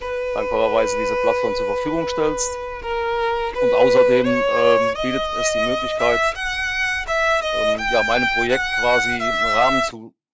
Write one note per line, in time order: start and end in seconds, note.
0.00 2.82 B4
2.82 3.52 A#4
3.55 4.24 B4
4.24 4.95 C#5
4.95 5.99 D#5
5.99 6.34 E5
6.35 7.05 F#5
7.07 7.41 E5
7.41 7.76 D#5
7.78 8.48 G5
8.49 9.19 F#5
9.19 9.89 E5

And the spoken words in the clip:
dankbarerweise diese Plattform zur Verfügung stellst. Und außerdem ähm, bietet es die Möglichkeit, ähm, ja, meinem Projekt quasi einen Rahmen zu,